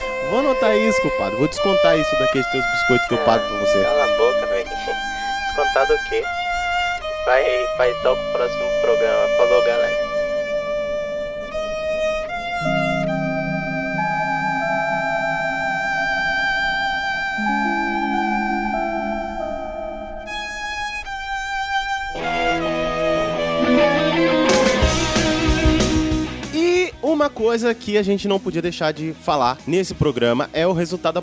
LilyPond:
\new Staff \with { instrumentName = "violin" } { \time 4/4 \tempo 4 = 77 c''2 d''8 dis''8 f''4 | d''2 g''2 | f''4 dis''4 d''2~ | d''2~ d''8. dis''4 f''16~ |
f''8. g''2.~ g''16~ | g''1~ | g''2 gis''4 g''4~ | g''8 f''8 dis''4 d''4 c''4 | }